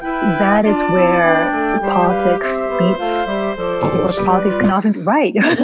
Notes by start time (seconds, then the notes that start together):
0.00 E4 B4 G5
0.62 D4 F4 D5 A5
0.93 C4 E4
1.21 B3 D4 G5
1.51 A3
1.80 G3 G4 C5
2.08 B4 F5
2.38 C4 C5 E5
2.68 B3
2.96 A3 F4 F5
3.25 G3 G4 E5
3.56 F3 A4 D5
4.13 G3 G4 B4
4.44 F4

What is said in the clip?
That is where politics meets Policy. politics can often right.